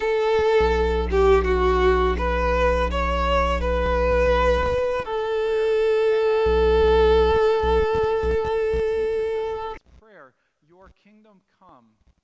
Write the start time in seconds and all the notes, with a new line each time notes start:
0.00 A4
1.10 G4
1.44 F#4
2.18 B4
2.90 C#5
3.60 B4
5.04 A4